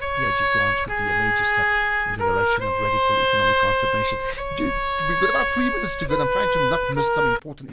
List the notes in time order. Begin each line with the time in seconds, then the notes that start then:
0.00 C#5
0.87 G#4
2.19 A#4
2.60 C5
4.36 C#5
6.09 B4
6.95 A#4